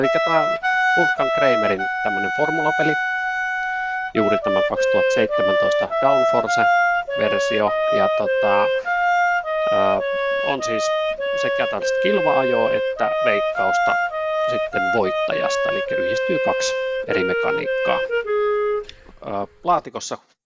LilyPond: \new Staff \with { instrumentName = "clarinet" } { \time 4/4 \tempo 4 = 102 e''4 fis''4 e''4 fis''4~ | fis''2. e''8 d''8 | c''4 d''4 e''4 f''4 | cis''4 dis''4 c''4 f''4 |
dis''4 cis''4 dis''4 cis''4 | c''2 dis''4 f''4 | dis''4 f''8 dis''8 cis''4 c''4~ | c''4 ais'4 c''8. ais'16 gis'4 | }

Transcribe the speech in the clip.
Eli tämä Wolfgang Kramerin tämmöinen formulapeli, juuri tämä 2017 Downforce-versio, ja tota, on siis sekä tällaista kilva-ajoa että veikkausta sitten voittajasta, eli yhdistyy kaksi eri mekaniikkaa. Plaatikossa